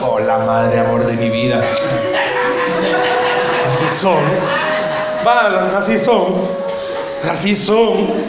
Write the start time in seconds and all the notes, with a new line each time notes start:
0.00 C5
1.15 C#5
2.27 B4
4.02 C#5
4.58 D#5
5.75 C#5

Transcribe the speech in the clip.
Oh, la madre, amor de mi vida. Así son. Van, así son. Así son.